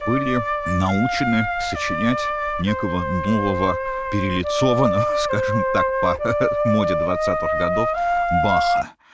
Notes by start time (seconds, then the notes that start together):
0.00 D5
0.87 F5
1.74 D5
2.66 C5
4.42 D5
5.29 C5
6.18 D5
7.06 D#5
7.94 F5